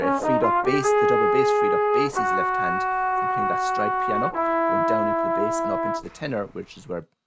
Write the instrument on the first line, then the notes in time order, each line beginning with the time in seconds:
trombone
0.00 C#4
0.22 D#4
0.42 F4
0.65 G4
0.83 G#4
2.15 F#4
4.33 E4